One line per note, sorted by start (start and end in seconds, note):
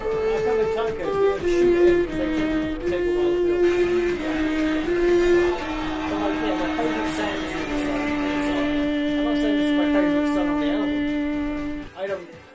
0.00 1.01 A4
1.03 1.38 G4
1.41 2.07 F4
2.07 2.77 D#4
2.81 4.18 F4
4.18 4.85 D#4
4.85 5.55 F4
5.61 7.67 D#4
7.67 11.86 D4